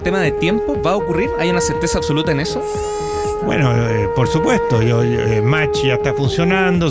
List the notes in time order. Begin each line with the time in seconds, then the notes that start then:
0.00 G#4
0.97 A#4
2.42 G#4
3.85 A#4
4.81 G#4
6.27 G4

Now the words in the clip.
tema de tiempo? ¿Va a ocurrir? ¿Hay una certeza absoluta en eso? Bueno, eh, por supuesto, yo, yo, Match ya está funcionando,